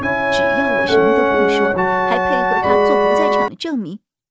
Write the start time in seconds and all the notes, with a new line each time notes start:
0.00 C#4 E4 C#5 G#5
0.85 A3 C#4 F#5
1.30 G#3
1.74 F#3 F#4 A5
2.61 G#3 D5 B5